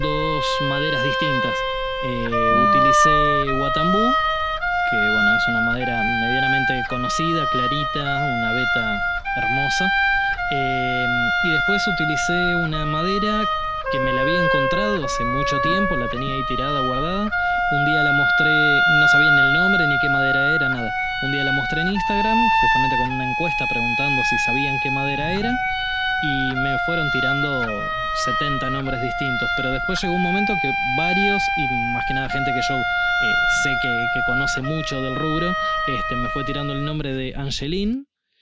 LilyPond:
\new Staff \with { instrumentName = "oboe" } { \time 4/4 \tempo 4 = 52 c''2 d''4 dis''4 | f''4 g''4 dis''4 f''4 | g''4 f''2 dis''4 | c''4 cis''4 dis''4 f''4~ |
f''2 fis''4 a''4 | gis''2 fis''4 f''4 | dis''4 f''4 g''2 | f''2 dis''2 | }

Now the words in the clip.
dos maderas distintas. Eh, Mm. Utilicé Watambú, que bueno, es una madera medianamente conocida, clarita, una beta hermosa. Eh, y después utilicé una madera que me la había encontrado hace mucho tiempo, la tenía ahí tirada, guardada. Un día la mostré, no sabían el nombre ni qué madera era, nada. Un día la mostré en Instagram, justamente con una encuesta preguntando si sabían qué madera era. Y me fueron tirando 70 nombres distintos. Pero después llegó un momento que varios, y más que nada gente que yo eh, sé que, que conoce mucho del rubro, este, me fue tirando el nombre de Angeline.